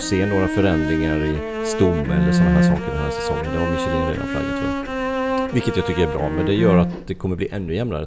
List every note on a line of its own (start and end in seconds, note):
0.00 1.35 D#4
1.35 2.04 A3
2.07 2.76 F3
2.77 3.44 A#3
3.44 4.13 C4
4.16 4.85 C#4
4.86 5.49 C4
5.49 6.18 A#3
6.20 6.55 D#3
6.57 6.91 F3